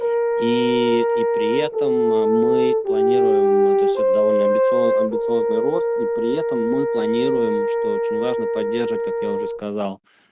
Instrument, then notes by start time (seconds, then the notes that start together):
horn
0.00 A#4
1.72 A4
2.85 G4
3.95 C5
5.10 A#4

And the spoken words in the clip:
и, и при этом мы планируем, то есть это довольно амбициоз, амбициозный рост, и при этом мы планируем, что очень важно поддерживать, как я уже сказал,